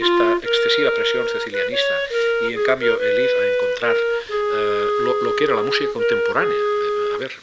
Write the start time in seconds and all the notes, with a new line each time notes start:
0.00 F4
0.43 A#4
1.52 B4
1.72 C#5
2.10 A#4
2.53 G#4
2.79 A#4
2.98 B4
3.80 A#4
4.28 G#4
5.96 A#4
6.36 G#4